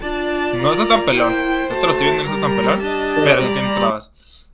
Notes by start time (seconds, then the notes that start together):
0.00 D4 F4 D5 A5
0.55 A#3 A#5
1.13 E4 C5 G5
1.67 A3 F#4 A5
2.24 G3 G4 A#4 A#5
2.79 D4 D#5 A5
3.37 G3 D5 A#5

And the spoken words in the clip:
No está tan pelón. O sea, te lo estoy viendo, no está tan pelón. Pero sí tiene entradas.